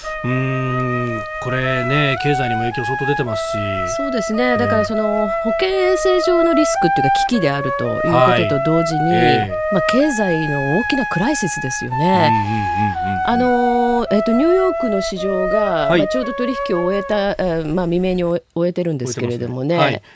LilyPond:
\new Staff \with { instrumentName = "flute" } { \time 4/4 \tempo 4 = 111 dis''2. e''4 | fis''4 gis''4 e''2 | dis''4 e''4. dis''4 e''8~ | e''8 g''4 cis''4 dis''4 e''8~ |
e''8 fis''4 dis''4 gis''4.~ | gis''2 a''4 gis''4 | fis''2 e''2 | dis''4 e''8 dis''8 cis''2 | }